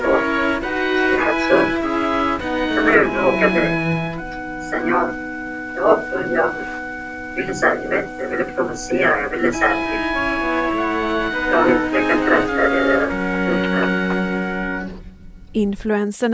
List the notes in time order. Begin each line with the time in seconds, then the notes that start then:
0.00 C#4 E4 A#4 C#5
0.61 D#4 F#4 B4 F#5
1.19 E4 G#5
1.81 C#4 G#4 E5
2.39 B3 D#4 B4 F#5
2.68 A3
3.02 G#3 E4 G#5
3.31 F#3
3.60 E3
4.16 B3 D#4 F#5
9.52 E4 G#5
9.84 D#4
10.13 C#4 C#5
10.40 B3
10.72 A3 F#5
11.30 B3 D#4 B4
11.58 A4
11.91 C4 G#4 G#5
12.20 F#5
12.47 C#4 F5
13.08 F#3 A#4 F#5